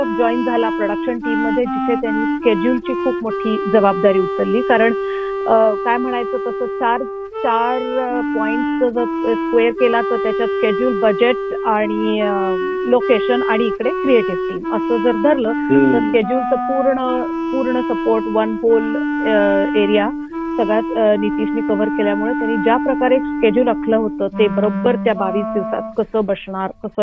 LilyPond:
\new Staff \with { instrumentName = "clarinet" } { \time 4/4 \tempo 4 = 74 e'4. d'8 c'8 d'8 e'8 f'8 | g'1~ | g'4 a'4 d'4 e'4 | g'2~ g'8 e'8 fis'4 |
g'4 fis'4 e'4 d'4 | b4 e'2 d'4~ | d'4 e'4 d'2~ | d'2 g4 a4 | }